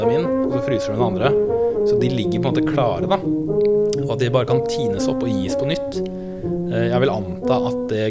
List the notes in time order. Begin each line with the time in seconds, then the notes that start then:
0.01 A#3
0.23 C4
0.50 C#4
0.97 F#3
1.23 G#3
1.49 A#3
1.74 G#3
1.98 F#3
2.22 F3
2.48 D#3
2.70 C#3
2.98 F#3
3.22 D#3
3.47 G#3
3.94 C#3
4.47 A#3
4.97 C4
5.48 C#4
5.93 F#3
6.43 F3
6.92 F#3
7.41 B3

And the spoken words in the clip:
dem inn, og så fryser du den andre. Så de ligger på en måte klare, da. Og at de bare kan tines opp og gis på nytt. Eh, Jeg vil anta at det